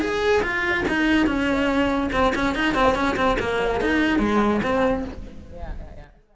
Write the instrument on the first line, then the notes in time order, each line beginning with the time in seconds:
cello
0.00 G#4
0.42 F4
0.88 D#4
1.26 C#4
2.12 C4
2.35 C#4
2.55 D#4
2.74 C4
2.95 C#4
3.16 C4
3.39 A#3
3.80 D#4
4.19 G#3
4.62 C4